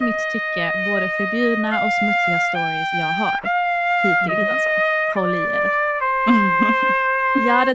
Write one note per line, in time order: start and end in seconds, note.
0.00 1.71 D#5
1.71 2.54 F5
2.54 3.40 G5
3.44 4.28 F5
4.28 5.14 D#5
5.15 6.00 D5
6.00 7.70 C5